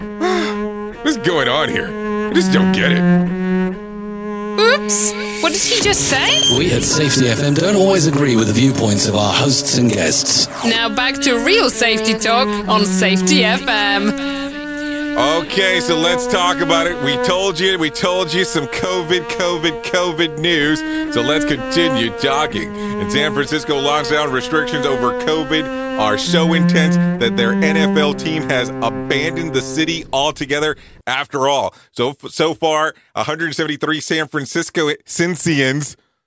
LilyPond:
\new Staff \with { instrumentName = "cello" } { \time 4/4 \tempo 4 = 64 gis4 ais4 gis8 fis8 f8 fis8 | gis2 cis2~ | cis2.~ cis8 cis'8~ | cis'8 a8 gis8 fis4 cis'4 d'8~ |
d'8 b4 cis'8 b8 ais4.~ | ais2 dis'8 d'8 c'8 ais8 | gis4 ais4 b4 c'4 | f4 g4 c2 | }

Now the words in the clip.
What's going on here? I just don't get it. Oops! What did he just say? We at Safety FM don't always agree with the viewpoints of our hosts and guests. Now back to real safety talk on Safety FM. Okay, so let's talk about it. We told you, we told you some COVID, COVID, COVID news. So let's continue talking. In San Francisco, lockdown restrictions over COVID are so intense that their NFL team has abandoned the city altogether. After all, so so far, 173 San Francisco Cincians